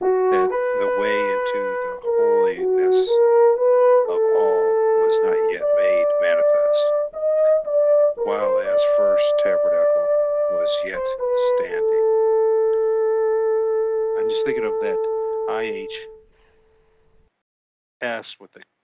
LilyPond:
\new Staff \with { instrumentName = "horn" } { \time 4/4 \tempo 4 = 118 fis'4 b'2. | ais'4 fis'4 ais'4 b'4 | a'2. d''4~ | d''2 dis''4 d''4 |
ais'8 c''8 d''2.~ | d''4. c''8 b'4 a'4~ | a'1~ | a'1 | }